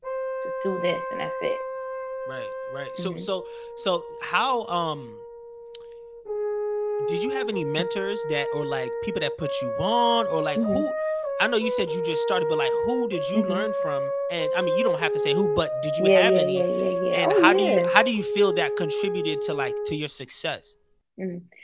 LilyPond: \new Staff \with { instrumentName = "horn" } { \time 4/4 \tempo 4 = 96 c''1~ | c''4 ais'2.~ | ais'2 gis'2 | ais'2. cis''4~ |
cis''4 dis''4 cis''8 b'8 ais'4~ | ais'4 cis''2 c''4 | gis'4 dis''4. cis''4. | c''4 gis'2. | }